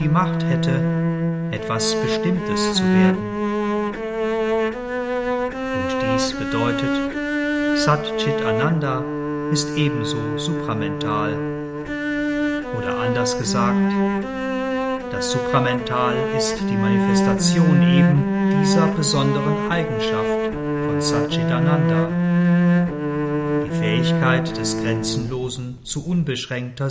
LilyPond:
\new Staff \with { instrumentName = "cello" } { \time 4/4 \tempo 4 = 76 e2 a4 gis8 fis8 | gis4 a4 b4 c'4 | cis'4 d'4 a4 d4~ | d2. d'4 |
b4 g4 c'4 b4 | a4 g4 f4 g4 | gis4 a4 d4 e4 | f4 d4 e4 a,4 | }